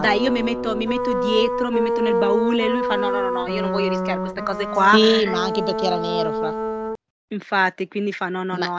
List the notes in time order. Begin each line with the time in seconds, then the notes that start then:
0.00 B2
0.85 B3
1.72 A#3
2.58 B3
3.46 F#3
4.36 G#3
5.25 A3